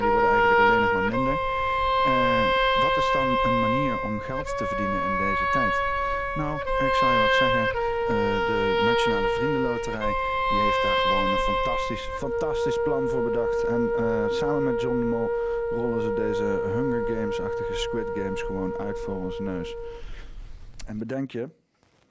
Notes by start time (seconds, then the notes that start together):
0.00 A#4
1.12 C5
4.44 C#5
6.65 C5
7.74 A#4
10.00 C5
12.20 A#4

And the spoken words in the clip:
Die worden eigenlijk alleen nog maar minder. Wat is dan een manier om geld te verdienen in deze tijd? Nou, ik zal je wat zeggen. De Nationale Vriendenloterij die heeft daar gewoon een fantastisch, fantastisch plan voor bedacht. En samen met John de Mol rollen ze deze Hunger Games-achtige Squid Games gewoon uit voor ons neus. En bedenk je,